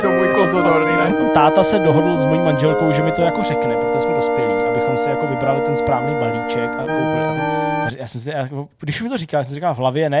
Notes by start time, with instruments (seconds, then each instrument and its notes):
0.00 tuba C4, trombone G4, horn C5, trumpet D#5
0.54 tuba D4, trombone F4, horn A#4, trumpet F5
1.06 tuba D#4, trombone D#4, trumpet G5
1.86 tuba D4
2.14 tuba C4, horn C5
2.63 tuba G#3, trumpet F5
3.17 tuba A#3, trombone D4, horn A#4
6.85 tuba D#3, trombone D#4, trumpet G5
7.37 trombone D4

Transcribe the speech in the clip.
To můj kozodor, ne? nápad. Táta se dohodl s mojí manželkou, že mi to jako řekne, protože jsme dospělí, abychom si jako vybrali ten správný balíček a koupili. A teď, já, jsem si, jako, když mi to říkal, já jsem si říkal v hlavě, ne,